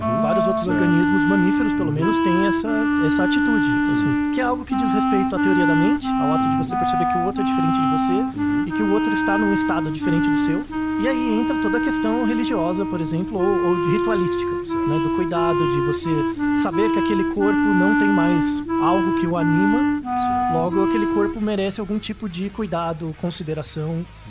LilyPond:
\new Staff \with { instrumentName = "clarinet" } { \time 4/4 \tempo 4 = 90 a4 d'2 e'4 | d'2. c'4 | d'4 c'4 b4 c'4~ | c'8 d'8 dis'2 d'4 |
dis'1 | f'2 e'4 f'4 | e'8 d'8 e'4 d'2 | e'4 d'4 b4 e'4 | }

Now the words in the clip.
Vários outros Uhum. Certo. Uhum. organismos mamíferos, pelo menos, têm essa, essa atitude. Assim, que é algo que diz respeito à teoria da mente, ao ato de Uhum. você perceber que o outro é diferente de você e que o outro está num estado diferente do seu. E aí entra toda a questão religiosa, por exemplo, ou, ou de ritualística, né? Do cuidado, de você saber que aquele corpo não tem mais algo que o anima, Certo. Logo, aquele corpo merece algum tipo de cuidado, consideração.